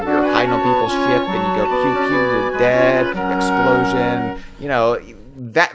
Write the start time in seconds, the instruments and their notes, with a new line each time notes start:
0.00 bassoon D4, clarinet F#4, oboe A4, flute F#5
0.22 oboe B4, flute G#5
0.44 bassoon C#4, oboe C#5, flute A5
0.61 bassoon B3
0.84 bassoon C#4, clarinet F4, flute G#5
1.25 bassoon F#3, clarinet F#4, flute A5
1.68 bassoon B3, oboe D5
1.93 bassoon C#4
2.10 bassoon B3, flute G#5
2.52 bassoon G#3, oboe B4
2.71 bassoon C#4, clarinet F4, oboe C#5
2.93 bassoon C#3, oboe B4
3.12 bassoon F#3, clarinet C#4, oboe A#4, flute F#5